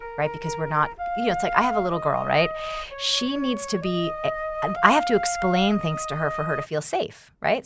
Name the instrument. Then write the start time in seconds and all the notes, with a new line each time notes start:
flute
0.00 A#4
0.97 F5
1.89 D#5
2.89 C#5
3.82 D#5
4.75 F5
5.70 D#5